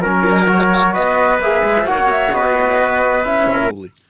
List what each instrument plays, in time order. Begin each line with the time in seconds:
0.00 cello F#3, trombone C#4, flute A#4, trumpet A#4
0.47 trombone F#4, flute C#5
0.93 cello B3, trumpet B4, flute D#5
1.39 cello A#3, trombone G#4, flute E5
1.62 cello G#3
1.85 cello A#3, trombone F#4, trumpet C#5, flute F#5
2.10 flute E5
2.32 cello B3, trumpet B4, flute D#5
3.24 cello C#4, trombone E4, flute E5
3.52 trumpet A#4